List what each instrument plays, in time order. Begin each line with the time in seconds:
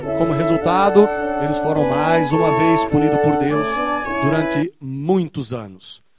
0.00 tuba C#4, horn E4, viola A4, flute E5
0.61 horn D4, tuba D4, flute F#5
1.17 tuba C#4
1.75 tuba B3, viola B4, flute G#5
2.30 tuba A3, horn E4, viola C#5, flute A5
2.89 horn D4, tuba D4, viola A4, flute F#5
3.48 horn A3, tuba C#4, viola D5, flute G#5
3.75 tuba B3, horn D4
4.05 tuba C#4, horn E4, viola C#5
4.35 viola B4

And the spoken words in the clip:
Como resultado, eles foram mais uma vez punidos por Deus durante muitos anos